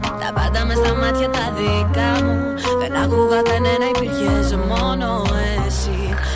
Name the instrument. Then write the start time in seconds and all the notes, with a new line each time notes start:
bassoon
0.00 G#3
0.73 A#3
0.94 C4
1.44 G#3
1.89 C#4
2.62 B3
2.87 C#4
3.09 A#3
3.56 B3
4.04 C#4
4.51 F#3